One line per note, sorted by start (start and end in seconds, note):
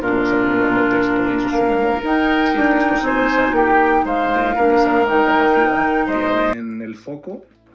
0.00 1.51 A#2
0.00 2.03 D4
0.00 1.52 F4
0.00 1.50 A#4
1.50 2.02 A#3
1.50 3.05 A#4
1.50 2.00 F5
2.03 4.55 D#4
2.03 2.54 D#4
2.03 3.04 G5
2.55 3.01 D4
3.01 3.52 C4
3.01 3.55 C5
3.01 3.54 G#5
3.52 4.02 A#3
3.52 4.05 G4
3.52 4.05 G5
4.05 4.55 G#3
4.05 4.55 C5
4.05 5.07 F5
4.55 5.07 A#3
4.55 5.06 D4
4.55 6.06 A#4
5.07 6.07 D#3
5.07 6.53 D#4
5.07 6.08 G5
6.06 6.53 G#3
6.06 6.53 C5
6.06 6.53 D#5